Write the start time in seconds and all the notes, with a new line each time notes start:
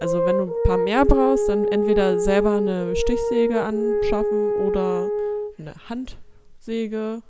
0.00 C5
0.47 A#4
0.91 G#4
2.77 A#4
3.68 G#4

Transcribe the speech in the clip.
Also wenn du ein paar mehr brauchst, dann entweder selber eine Stichsäge anschaffen oder eine Handsäge.